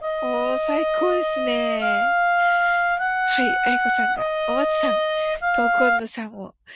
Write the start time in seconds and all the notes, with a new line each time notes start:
0.00 D#5
1.79 F5
2.98 F#5
4.16 D#5
5.40 F5